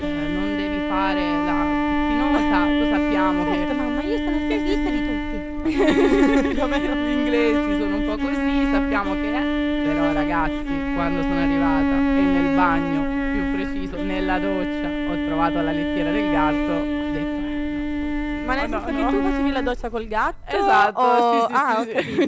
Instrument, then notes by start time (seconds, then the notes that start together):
viola
0.00 D4
5.72 C#4
6.55 D4
8.17 C#4
9.04 D4
10.64 C#4
13.95 D4
18.88 C#4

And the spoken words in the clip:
eh, non devi fare la schizzinosa. Lo sappiamo Certo, mamma, io sono al Sì, sì, servizio sì. di tutti. che Più o meno. gli inglesi sono un po' così, sappiamo che è. Però, ragazzi, quando sono arrivata e nel bagno, più preciso, nella doccia, ho trovato la lettiera del gatto, ho detto: Eh, no. Oddio. Ma nel No, senso no, che tu facevi la doccia col gatto? Esatto, o- sì, sì, ah, sì, ho sì.